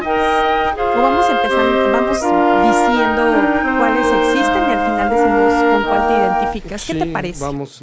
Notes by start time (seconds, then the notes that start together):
0.00 D#4 A#4 D#5 G5
0.73 F4 G#4 C5 F5
1.47 C4 G4 D#5
2.20 D4 F4 A#4 F5
2.92 D#4 G5
3.30 D4
3.62 C4 C5
4.01 A#3
4.35 G#3 F5
5.08 A#3 D4 A#4
5.81 D#3 A#3 G5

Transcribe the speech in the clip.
eres? O vamos empezando, vamos diciendo cuáles existen y al final decimos con cuál te identificas. ¿Qué te parece? Vamos,